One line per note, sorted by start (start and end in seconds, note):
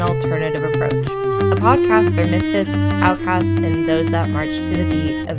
0.00 1.05 A4
1.06 1.59 G4
1.61 2.11 F4
2.11 2.64 D#4
2.65 3.18 D4
3.19 4.21 E4
4.21 5.25 D#4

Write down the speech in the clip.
Alternative Approach, a podcast for misfits, outcasts, and those that march to the beat of